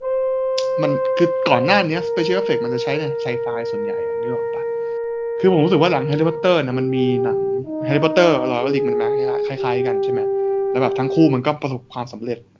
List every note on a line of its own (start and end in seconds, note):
0.00 1.90 C5
1.91 6.67 A#4
6.69 7.64 G4
7.64 8.57 D#4
8.57 9.52 G#4
9.55 11.45 G4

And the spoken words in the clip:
มันคือก่อนหน้านี้ special effect มันจะใช้ในไซไฟส่วนใหญ่อะนึกออกปะ คือผมรู้สึกว่าหลังแฮร์รี่พอตเตอร์นะมันมีหนังแฮร์รี่พอตเตอร์รอยลิกมันมาคล้ายๆกันใช่ไหมแล้วแบบทั้งคู่มันก็ประสบความสำเร็จ